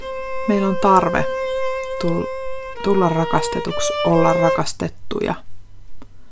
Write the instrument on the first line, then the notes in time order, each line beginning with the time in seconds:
violin
0.00 C5
2.75 A#4
3.70 D5
4.12 C5